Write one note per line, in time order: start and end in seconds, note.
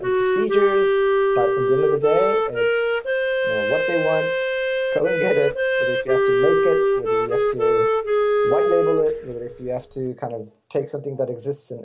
0.00 0.47 F#4
0.47 1.98 G4
2.00 2.50 A4
2.52 3.02 A#4
3.04 5.02 C5
5.02 5.53 B4
5.54 6.05 C5
6.05 7.03 G4
7.03 7.28 A4
7.28 7.53 G#4
7.56 8.04 A4
8.04 9.05 G#4